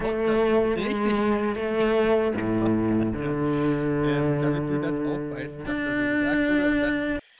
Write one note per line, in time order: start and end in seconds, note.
0.00 0.77 A3
0.77 1.55 G#3
1.55 2.33 A3
2.35 3.13 A2
3.13 5.65 D3
5.65 7.19 D4